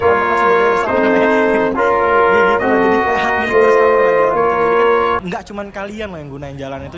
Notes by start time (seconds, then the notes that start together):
0.00 A#3 F4 A#4 C#5
0.86 C4 D#4 A4 C5
1.75 C#4 F4 A#4
2.59 C4 F#4 A4 D#5
3.03 A#3 A#4
3.48 A3 F4 C5
4.33 A#3 A#4 C#5